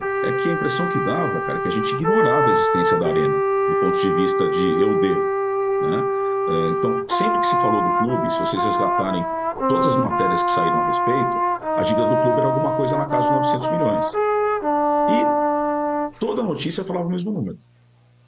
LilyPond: \new Staff \with { instrumentName = "trombone" } { \time 4/4 \tempo 4 = 119 g'1 | a'2 g'2~ | g'1~ | g'2 f'2 |
e'4 f'4 e'4 c'4 | f'2. dis'4~ | dis'2 d'4 dis'4 | gis'4 d'2. | }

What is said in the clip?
é que a impressão que dava, cara, é que a gente ignorava a existência da arena do ponto de vista de eu devo, né? É, então, sempre que se falou do clube, se vocês resgatarem todas as matérias que saíram a respeito, a dívida do clube era alguma coisa na casa de 900 milhões. E toda notícia falava o mesmo número.